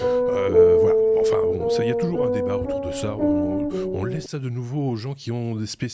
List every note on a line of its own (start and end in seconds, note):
0.00 0.51 B3
0.51 1.57 A3
1.59 2.12 A#3
2.14 2.64 B3
2.64 3.17 C#4
3.18 3.70 D4
3.70 4.23 F#3